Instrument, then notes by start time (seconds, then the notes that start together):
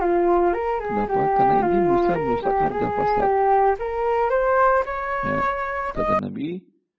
flute
0.00 F4
0.53 A#4
0.80 G#4
1.08 G4
1.61 F4
2.14 A#4
2.42 G4
2.70 G#4
3.21 G4
3.79 A#4
4.29 C5
4.85 C#5
5.95 D#5